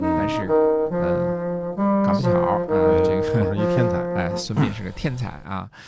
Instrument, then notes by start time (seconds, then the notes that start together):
bassoon
0.00 D#4
0.46 D#3
0.89 F3
1.76 G3
2.22 F3
2.66 D#3
3.55 F3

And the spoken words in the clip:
但是，呃，赶不巧啊，这个碰上一天才， 哎，孙膑是个天才啊。